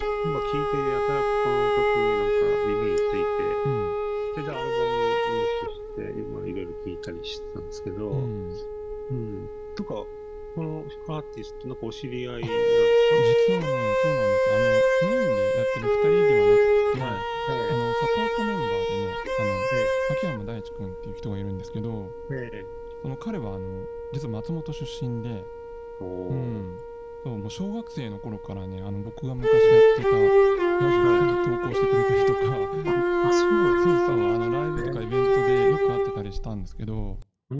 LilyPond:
\new Staff \with { instrumentName = "violin" } { \time 4/4 \tempo 4 = 53 gis'1 | ais'4 gis'2.~ | gis'2. ais'4 | c''2 gis'4 ais'4~ |
ais'4 c''4 ais'2~ | ais'1~ | ais'2 a'8 g'8 f'4 | g'4 f'2 g'4 | }